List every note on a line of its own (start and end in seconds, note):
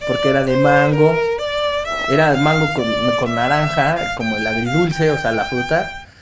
0.00 0.47 D5
0.48 0.91 C5
0.91 1.38 A#4
1.38 1.84 D5
1.84 2.31 E5
2.33 2.78 F5
2.78 3.25 D5
3.25 3.95 E5
3.96 4.19 F5
4.20 4.65 G5
4.65 4.88 F5
4.90 6.05 G5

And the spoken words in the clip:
Porque era de mango, era mango con, naranja, como el agridulce, o sea, la fruta,